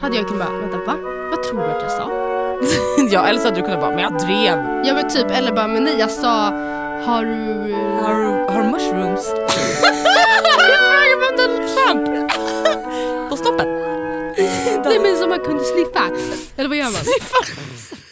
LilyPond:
<<
  \new Staff \with { instrumentName = "flute" } { \time 4/4 \tempo 4 = 117 cis''2 dis''4 f''4 | fis''4 d''4 e''4 fis''4 | g''4 fis''4 e''2 | fis''2. a''4 |
g''4 fis''4 e''4 fis''4 | e''4 d''4 e''4 fis''4~ | fis''2 gis''2 | fis''4 e''4 dis''4 b'4 | }
  \new Staff \with { instrumentName = "horn" } { \time 4/4 ais'2 b'2 | cis''4 b'4 a'2 | b'4 fis'4 b'4 a'4~ | a'2. cis''4 |
b'4 a'8 b'8 cis''4 d''4 | cis''4 b'4 a'2 | cis''4 b'2. | ais'8 b'8 cis''4 b'4 fis'4 | }
  \new Staff \with { instrumentName = "clarinet" } { \time 4/4 fis'2. gis'4 | fis'2 e'4 d'4~ | d'2. cis'4 | d'2. e'4 |
d'8 e'8 fis'8 g'8 a'2~ | a'8 g'8 fis'4 e'4 d'4 | e'4 dis'4 e'4 dis'4 | cis'4 fis'2 dis'4 | }
  \new Staff \with { instrumentName = "bassoon" } { \time 4/4 fis2 b4 ais8 gis8 | ais4 b4 cis'4 d'4 | b4 a4 g4 a4 | d2. a4 |
b8 cis'8 d'4 a4 d'4 | a4 b4 cis'4 d'4 | a4 b4 e2 | fis8 gis8 ais4 b4 b,4 | }
>>